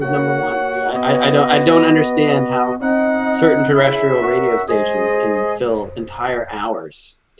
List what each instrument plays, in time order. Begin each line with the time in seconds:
0.00 tuba A#3, trombone F#4, horn C#5, trumpet F#5
0.93 tuba B3, horn B4, trumpet D#5
2.79 tuba C4, trombone D#4, horn D#5, trumpet F#5
3.71 tuba C#4, trombone E4, horn G#4, trumpet E5
4.21 trombone F#4, horn A#4
4.67 tuba G#3, trombone G#4, horn C5, trumpet D#5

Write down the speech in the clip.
is number one. Like I, I don't I don't understand how certain terrestrial radio stations can fill entire hours